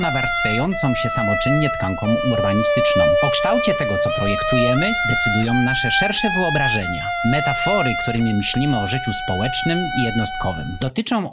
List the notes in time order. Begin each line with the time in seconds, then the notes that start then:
0.00 F5
0.71 E5
2.05 D5
4.09 D#5
4.75 F5
5.46 G5
6.15 G#5
6.81 F5
8.19 F#5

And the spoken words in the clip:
nawarstwiającą się samoczynnie tkanką urbanistyczną. O kształcie tego, co projektujemy, decydują nasze szersze wyobrażenia, metafory, którymi myślimy o życiu społecznym i jednostkowym. Dotyczą